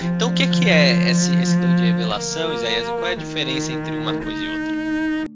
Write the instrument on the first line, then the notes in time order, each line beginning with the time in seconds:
cello
0.00 F3
2.11 A#3
3.16 D#3
4.22 D#4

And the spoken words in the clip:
Então, o que, que é esse, esse dom de revelação, Isaías, e qual é a diferença entre uma coisa e outra?